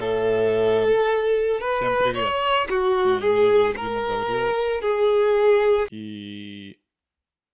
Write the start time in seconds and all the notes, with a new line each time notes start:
0.00 A4
1.60 B4
2.14 C#5
2.69 F#4
3.20 G#4
3.76 A#4
4.81 G#4